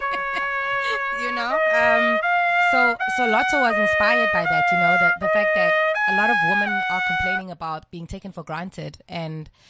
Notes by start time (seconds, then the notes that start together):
0.00 C#5
1.50 D#5
2.22 F5
2.99 F#5
3.69 D#5
4.44 F5
5.21 D#5
5.94 G#5
6.65 F#5